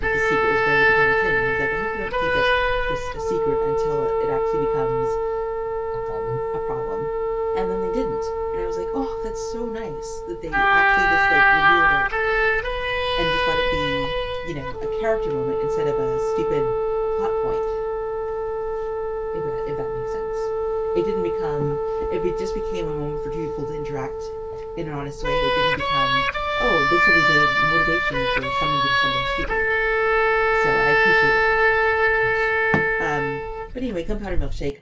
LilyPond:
\new Staff \with { instrumentName = "oboe" } { \time 4/4 \tempo 4 = 57 a'2 b'4 a'4~ | a'1~ | a'2 g'4. a'8 | b'2 a'2~ |
a'1~ | a'1 | b'8 cis''8 d''4.~ d''16 b'16 cis''4 | a'1 | }